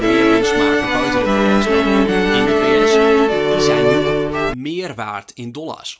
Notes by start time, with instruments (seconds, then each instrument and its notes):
0.00 cello C#4, viola E4, violin A4 E5
0.41 cello D4, viola D4, violin F#5
0.83 cello B3, violin B4
1.25 cello G3, violin E5
1.63 cello A3, viola C#4, violin A4
1.85 cello G3
2.06 cello F#3, viola D4, violin F#5
2.25 cello G3
2.46 cello A3, violin E5
2.89 viola C#4
3.27 cello D3, viola F#4, violin D5
4.32 viola G4, violin E5